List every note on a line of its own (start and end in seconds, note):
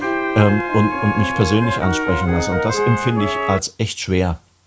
0.00 0.47 E4
0.00 0.46 G4
0.00 0.90 C5
0.00 0.45 G5
0.45 1.82 F4
0.45 0.67 F4
0.45 1.80 G#5
0.67 0.90 D#4
0.90 1.15 C#4
0.90 1.57 C#5
1.15 1.35 C4
1.35 1.57 A#3
1.60 1.82 C#4
1.60 1.80 C5
1.80 2.04 D#4
1.80 2.06 F#4
1.80 2.25 A#4
1.80 3.15 F#5
2.06 2.24 C#4
2.06 2.29 F4
2.24 2.47 C4
2.24 2.49 G#4
2.31 2.74 D#4
2.50 2.72 A#3
2.50 2.68 A#4
2.68 3.16 G#3
2.68 3.13 C5
2.74 3.59 G#4
3.15 3.59 C#4
3.15 3.59 C#5
3.15 3.59 E5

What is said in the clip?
ähm, und, und mich persönlich ansprechen lasse. Und das empfinde ich als echt schwer.